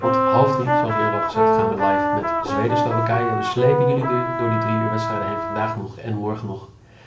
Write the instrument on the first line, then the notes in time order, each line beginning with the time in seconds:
trombone
0.01 C4
0.65 D4
0.88 E4
1.33 A3
1.78 D4
2.22 E4
2.47 C#4
2.68 D4
2.90 E4
3.11 F#4
3.56 B3
4.02 E4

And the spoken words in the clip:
Want half drie, zoals eerder al gezegd, gaan we live met Zweden-Slowakije. We slepen jullie door, die drie uur wedstrijden heen, vandaag nog en morgen nog.